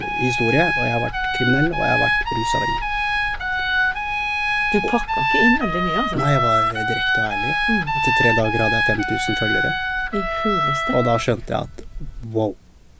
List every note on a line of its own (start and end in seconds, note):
0.00 1.12 G#5
1.12 1.68 F#5
1.72 2.25 G#5
2.25 2.81 A#5
2.81 3.37 G#5
3.39 3.95 F#5
3.95 5.07 G#5
5.07 5.60 A5
5.60 6.16 D#5
6.17 6.73 E5
6.74 7.29 F#5
7.29 7.85 G#5
7.86 8.42 A5
8.43 8.98 G#5
8.98 10.10 F#5
10.11 11.24 E5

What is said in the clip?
historie. Og jeg har vært kriminell, og jeg har vært rusavhengig. Du pakka ikke inn veldig mye, altså. Nei, jeg var eh, direkte og ærlig. Mm. Etter tre dager hadde jeg 5000 følgere. I huleste. Og da skjønte jeg at wow.